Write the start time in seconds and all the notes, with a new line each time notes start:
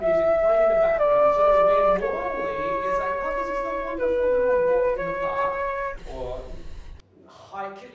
0.00 E5
0.99 D5
2.00 C#5
3.98 B4
4.96 C#5